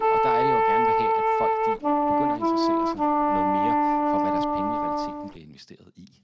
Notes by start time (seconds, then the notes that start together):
0.00 A4
1.80 D4
2.38 E4
2.94 D4